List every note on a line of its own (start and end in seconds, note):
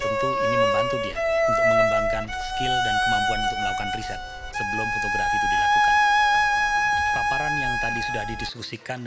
0.00 1.13 C#5
1.15 2.27 E5
2.27 4.53 F#5
4.53 8.49 G#5